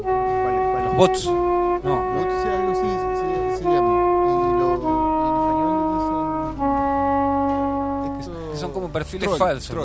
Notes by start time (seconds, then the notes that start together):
0.00 F#4
1.20 F4
1.80 F#4
3.59 F4
4.78 D#4
6.53 C#4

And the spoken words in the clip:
¿Cuáles? cuáles? Los bots. No, los- bots, algo así se, se llaman. Y, lo, y en español le dicen. que esto- son como perfiles troll, falsos, troll.